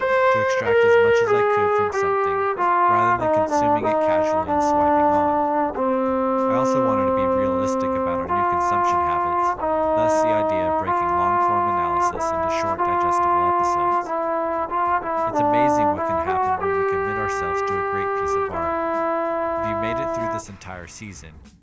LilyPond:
\new Staff \with { instrumentName = "trombone" } { \time 4/4 \tempo 4 = 94 c''4 ais'4 gis'4 g'4 | f'4 dis'8 d'8 dis'4 d'4~ | d'4 c'2.~ | c'4 f'2 dis'4~ |
dis'4 f'2 e'4 | f'2 e'4 f'8 e'8 | d'4 e'8 fis'8 g'2~ | g'4 e'2. | }